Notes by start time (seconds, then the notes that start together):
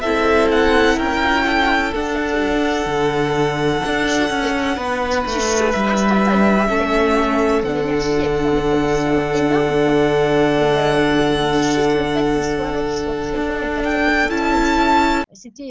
0.00 C4 E4 A4 E5
0.51 F#5
0.97 C#4 A#4 G5
1.46 A4
1.92 D4 F#5
2.86 D3
3.86 D4
4.29 C#4
4.76 B3 B4
5.26 A3
5.72 G3 E5
6.68 A3 C#4 A4
7.62 D3 D4 F#5
13.35 D4
13.84 G5
14.29 C#4 E4 A5